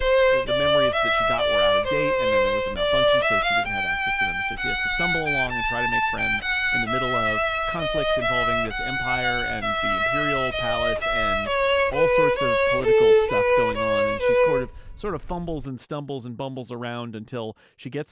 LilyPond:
\new Staff \with { instrumentName = "violin" } { \time 4/4 \tempo 4 = 131 c''4 d''4 e''4 d''4 | c''2 d''4 e''8 f''8 | g''2 fis''4. g''8 | a''4. g''8 fis''4 e''4~ |
e''4 dis''4 e''4 fis''4~ | fis''4 e''2 dis''4 | e''4 cis''4 b'4 cis''4 | a'4 b'4 cis''4 b'4 | }